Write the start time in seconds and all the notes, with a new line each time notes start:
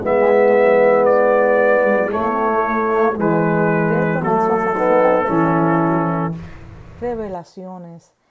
0.00 G#3 B3 E4 E5
1.04 D5
2.09 A3 C#5
3.15 E3 G#3 B4
4.21 F#3 A3 A4
4.73 B3 D#4
5.26 E3 C#4 E4